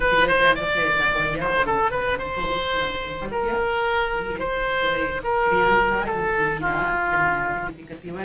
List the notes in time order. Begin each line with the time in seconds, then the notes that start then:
0.00 B4
0.27 C5
0.55 D5
1.40 C5
1.66 A4
1.91 B4
2.18 C5
3.31 A#4
4.39 C5
5.23 A#4
6.06 A4
6.60 F4